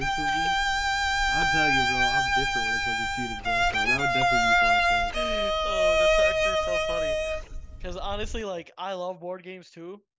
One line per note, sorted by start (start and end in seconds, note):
0.00 3.40 G5
3.44 3.72 F5
3.73 3.85 G5
3.85 3.98 G#5
3.98 5.11 F5
5.13 7.40 D#5